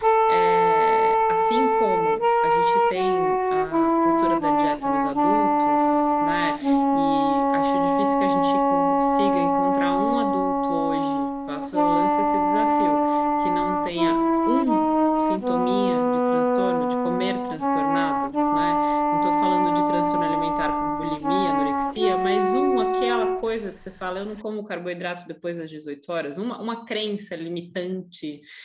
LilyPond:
\new Staff \with { instrumentName = "saxophone" } { \time 4/4 \tempo 4 = 82 a'2. ais'4 | fis'4 e'4 d'8 cis'8 d'4~ | d'4 cis'2.~ | cis'1 |
d'2. e'4 | dis'4 b2. | cis'4 d'2.~ | d'4 cis'4 fis'2 | }